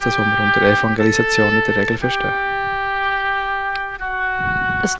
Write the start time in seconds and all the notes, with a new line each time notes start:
0.00 G4
0.97 A4
2.00 G4
3.99 F#4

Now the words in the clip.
das, was wir unter Evangelisation in der Regel verstehen. Also